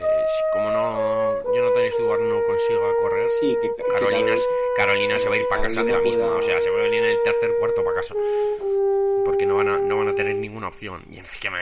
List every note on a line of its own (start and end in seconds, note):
0.00 0.94 D#5
0.94 1.41 C#5
1.44 1.90 B4
1.90 3.80 A#4
3.80 5.70 B4
5.76 8.11 A#4
8.11 8.58 G#4
8.59 10.49 G4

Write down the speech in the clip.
como no Jonathan Stewart no consiga correr, Carolina, Carolina se va a ir para casa de la misma, o sea, se va a ir en el tercer cuarto para casa. Porque no van a, no van a tener ninguna opción. Y encima